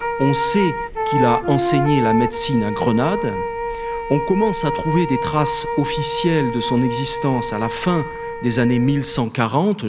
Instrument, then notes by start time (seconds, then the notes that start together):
flute
0.00 A#4
0.95 A4
1.42 F4
1.84 A4
2.31 A#4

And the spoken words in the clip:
On sait qu'il a enseigné la médecine à Grenade. On commence à trouver des traces officielles de son existence à la fin des années 1140.